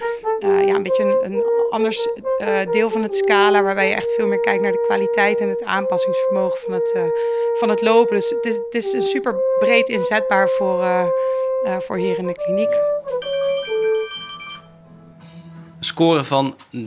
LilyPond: \new Staff \with { instrumentName = "horn" } { \time 4/4 \tempo 4 = 136 ais'8 a'8 g'4 c''4 ais'4 | a'8 ais'8 c''8 a'8 ais'8 a'8 g'4~ | g'8 a'8 ais'2.~ | ais'4 c''2 ais'4~ |
ais'1 | g'4 c''4. b'8 c''4~ | c''2. ais'8. c''16 | d''4. cis''16 b'16 cis''4 a'4 | }